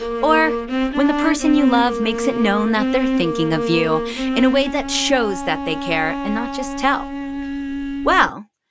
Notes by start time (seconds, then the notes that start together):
0.00 A#3
0.68 C4
0.92 D4
1.39 C4
1.85 A#3
2.77 C4
3.22 A#3
4.16 C4
4.63 C#4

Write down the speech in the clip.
Or when the person you love makes it known that they're thinking of you in a way that shows that they care and not just tell? Well,